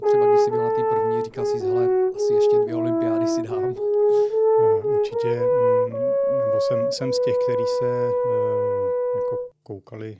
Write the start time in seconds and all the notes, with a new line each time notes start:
0.02 G#4
0.50 A4
1.36 G#4
1.60 F#4
2.15 G#4
2.66 E4
3.48 F#4
3.76 G#4
4.29 A4
4.81 G#4
5.11 A#4
5.36 B4
5.90 C#5
6.98 B4